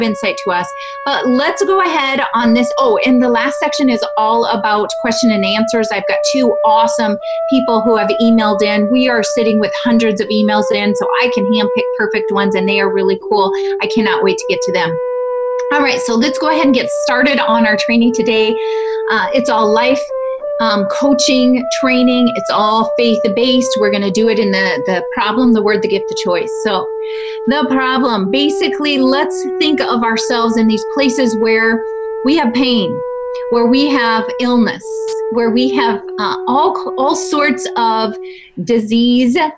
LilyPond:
\new Staff \with { instrumentName = "horn" } { \time 4/4 \tempo 4 = 50 cis''2 d''2 | e''4 d''4 e''4 d''4~ | d''8 c''8 b'4 a'4 g'8 a'8 | b'4. c''8 d''4 a'4 |
d''8. c''16 d''4 e''4 d''8 c''8 | b'4 a'2~ a'8 g'8 | fis'4 a'2 b'4~ | b'4 a'8 g'8 fis'2 | }